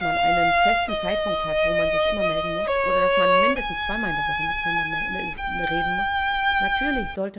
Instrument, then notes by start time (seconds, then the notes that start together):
violin
0.00 F5
0.88 D#5
2.67 C#5
3.55 G#5
5.37 G5